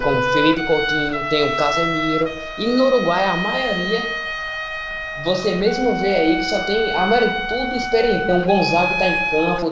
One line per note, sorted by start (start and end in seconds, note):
0.00 0.56 B4
0.56 1.12 F#5
1.12 2.25 E5
2.25 5.64 D#5
5.65 8.47 F#5
8.47 9.60 G#5